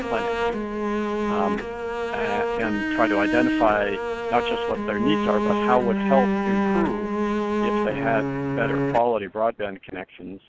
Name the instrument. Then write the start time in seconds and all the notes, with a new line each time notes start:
cello
0.00 A#3
0.53 G#3
1.59 A#3
2.61 D#4
3.70 A#3
4.75 G#3
5.80 G3
6.87 G#3
7.89 C#3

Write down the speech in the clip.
clinics um, a- and try to identify not just what their needs are, but how would health improve if they had better quality broadband connections.